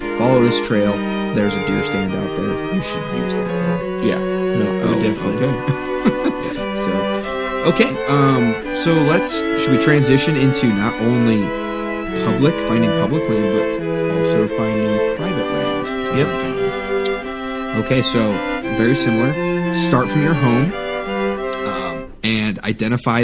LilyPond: <<
  \new Staff \with { instrumentName = "violin" } { \time 4/4 \tempo 4 = 87 ais'4 dis''4 f''4 dis''4~ | dis''4 cis''2~ cis''8 b'8~ | b'4. d''4 e''4 fis''8~ | fis''8 g''4 e''4 fis''4.~ |
fis''8 e''4. d''4 c''4 | b'4 c''4 d''4 e''4 | f''4 e''4. f''8 g''4 | a''4 g''4 f''4 e''4 | }
  \new Staff \with { instrumentName = "violin" } { \time 4/4 f'4 ais'2. | b'2~ b'8 ais'4 fis'8~ | fis'4. b'4 c''4.~ | c''8 b'4 a'2 b'8~ |
b'4. a'8 b'4 a'4 | gis'4 a'4 g'2~ | g'2 c''8 b'8 c''4~ | c''4 b'8 cis''8 d''8 b'8 c''4 | }
  \new Staff \with { instrumentName = "viola" } { \time 4/4 d'4 dis'4 gis'4 g'4 | gis'4. fis'4. e'8 d'8~ | d'4. g'2 a'8~ | a'8 d'4 e'4 d'4.~ |
d'8 e'2.~ e'8~ | e'2 d'4 c'4 | g4 c'4. d'8 e'4 | f'8 e'8 d'4 g'2 | }
  \new Staff \with { instrumentName = "cello" } { \time 4/4 gis4 g4 d4 dis4 | gis8 fis8 f8 fis2 b8~ | b4. g4 c'4 a8~ | a8 b4 cis'4 d'8 cis'8 b8 |
a8 gis4 fis8 gis8 e8 a4 | e4 a4 b4 c'4 | b4 c'2 c4 | f4 g8 a8 b8 g8 c'4 | }
>>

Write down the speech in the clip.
follow this trail. There's a deer stand out there. You should use that one. yeah. No, I would Oh, definitely. Okay. Yeah. So, okay. Um, so let's should we transition into not only public finding public land, but also finding private land to Yep. hunt on. Okay, so very similar. Start from your home um, and identify